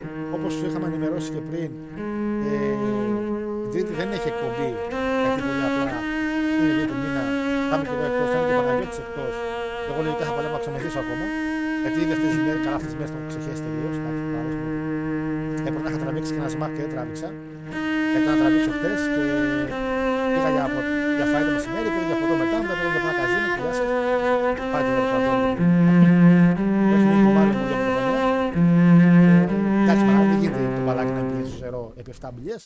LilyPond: \new Staff \with { instrumentName = "cello" } { \time 4/4 \tempo 4 = 61 dis2 gis2 | ais4 c'8 cis'8 dis'4 cis'4 | b4 ais2 dis'4~ | dis'4 dis2.~ |
dis2 dis'4 d'4 | c'4 d'4 e'4 f'4 | b4 c'4 f4 g4 | c'4 f4 g4 c4 | }